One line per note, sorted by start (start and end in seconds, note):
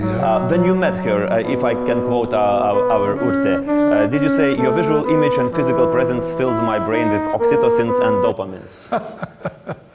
0.01 1.41 F#3
1.41 2.70 B2
2.71 3.14 B3
3.14 3.61 C#4
3.66 4.10 D4
4.10 4.56 C#4
4.56 5.02 A3
5.02 5.49 B3
5.51 6.44 E3
6.44 6.91 E4
6.91 7.37 D#4
7.38 7.85 A#3
7.85 8.32 B3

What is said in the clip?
Yeah. Uh, when you met her, uh, if I can quote our, our, Urte, uh, did you say your visual image and physical presence fills my brain with oxytocins and dopamines?